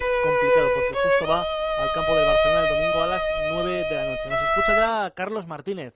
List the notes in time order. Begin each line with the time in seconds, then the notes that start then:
0.00 B4
0.93 C#5
1.24 D#5
4.29 E5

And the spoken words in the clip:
complicado porque justo va al campo del Barcelona el domingo a las 9 de la noche. Nos escucha ya Carlos Martínez.